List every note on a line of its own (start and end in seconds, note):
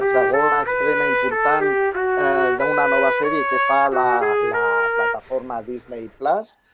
0.00 0.32 G4
0.32 0.65 A4
0.66 1.31 B4
1.31 1.60 A4
1.60 1.93 G4
1.94 2.58 F#4
2.58 3.23 B4
3.23 3.88 C#5
3.92 4.21 F#4
4.21 4.53 G#4
4.53 5.18 A#4